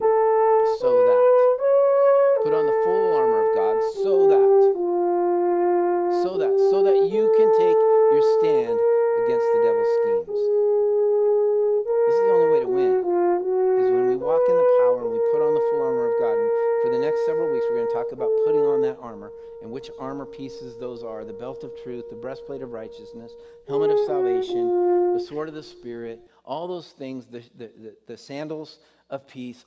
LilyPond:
\new Staff \with { instrumentName = "horn" } { \time 4/4 \tempo 4 = 76 a'4 b'4 cis''4 a'4~ | a'4 g'4 f'2 | g'4 a'2 ais'4~ | ais'4 gis'2 ais'4 |
fis'8 f'8 fis'4 b'4 ais'4~ | ais'2. a'4 | ais'1~ | ais'2 gis'8 fis'8 f'4 | }